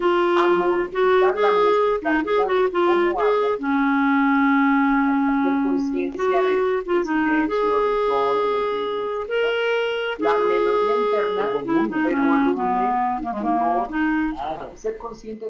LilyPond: \new Staff \with { instrumentName = "clarinet" } { \time 4/4 \tempo 4 = 134 f'2 fis'4 gis'4~ | gis'8 dis'8 gis'8 fis'8 f'4 gis'4 | cis'1~ | cis'4.~ cis'16 fis'4. f'8 dis'16~ |
dis'8. gis'2.~ gis'16~ | gis'8. ais'2 gis'4~ gis'16~ | gis'2 e'8 dis'8 cis'4 | b4. ais16 gis16 ais4 dis'4 | }